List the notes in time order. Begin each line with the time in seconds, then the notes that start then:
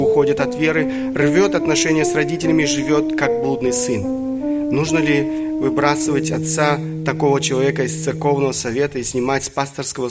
0.00 A3
0.37 B3
0.75 C4
1.18 D4
1.58 E4
2.00 F4
2.42 C4
2.60 D4
2.80 D#4
3.23 A#3
3.64 B3
4.02 C4
4.40 D4
4.86 D#4
6.06 D#3